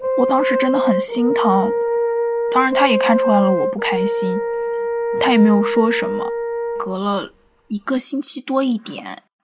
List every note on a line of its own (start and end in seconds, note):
0.00 1.07 C5
1.08 2.69 A#4
2.69 3.76 C5
3.78 6.99 A#4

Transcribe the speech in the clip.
我当时真的很心疼。当然，他也看出来了我不开心，他也没有说什么。隔了一个星期多一点，